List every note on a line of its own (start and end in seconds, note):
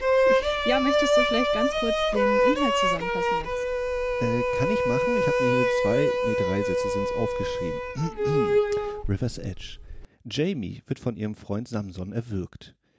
0.00 0.42 C5
0.42 1.71 D5
1.71 2.14 D#5
2.14 2.55 B4
2.55 2.98 C#5
3.00 3.43 A#4
3.44 7.96 B4
7.96 8.15 A4
8.15 9.02 G#4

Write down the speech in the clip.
Ja, möchtest du vielleicht ganz kurz den Inhalt zusammenfassen, Max? Äh, kann ich machen. Ich habe mir hier zwei, nee, drei Sätze sind es aufgeschrieben. River's Edge. Jamie wird von ihrem Freund Samson erwürgt.